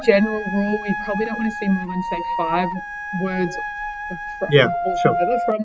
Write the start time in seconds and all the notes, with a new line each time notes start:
0.00 G#5
1.86 A#5
2.73 G#5
4.60 F5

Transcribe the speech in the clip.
general rule, we probably don't want to see more than say five words from, Yeah, sure. altogether from